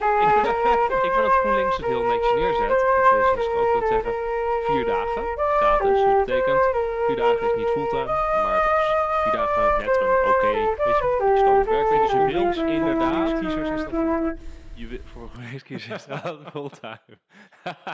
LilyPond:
\new Staff \with { instrumentName = "flute" } { \time 4/4 \tempo 4 = 134 gis'4 ais'4 c''2 | ais'2 c''4. ais'8~ | ais'8 a'8 ais'2. | d''4 g'4 c''4 ais'4~ |
ais'2 dis''2~ | dis''4 d''4 c''4. a'8 | d''8 b'8 g'4 a'4 g'8 f'8 | e'2 dis'4 e'4 | }